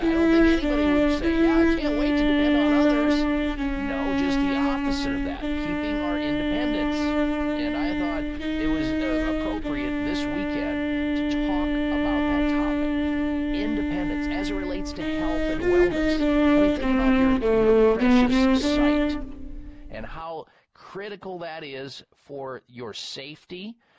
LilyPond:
\new Staff \with { instrumentName = "viola" } { \time 4/4 \tempo 4 = 100 e'4 d'4 e'4 d'4~ | d'2 cis'2~ | cis'4 d'2.~ | d'2 dis'2 |
d'1~ | d'1~ | d'4 dis'4 f'8 dis'8 d'4 | c'4 a4 b8 c'8 d'4 | }